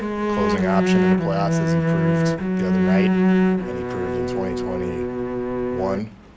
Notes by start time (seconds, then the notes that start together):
0.00 G#3
0.58 F#3
1.18 E3
2.39 F#3
3.61 B2